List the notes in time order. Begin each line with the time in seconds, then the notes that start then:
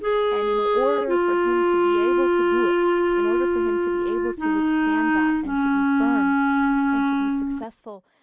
0.00 G#4
1.07 F4
4.37 D#4
5.43 C#4